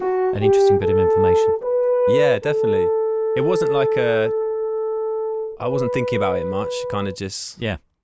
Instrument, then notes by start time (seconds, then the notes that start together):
horn
0.00 F#4
0.40 G4
0.80 A4
1.61 B4
2.42 A4
5.60 B4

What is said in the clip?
an interesting bit of information. yeah, definitely. It wasn't like a. I wasn't thinking about it much. Kind of just Yeah.